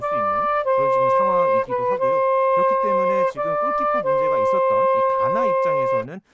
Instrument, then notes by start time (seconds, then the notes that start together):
saxophone
0.00 D5
0.64 C5
1.67 B4
1.98 C5
3.35 D5
4.03 C5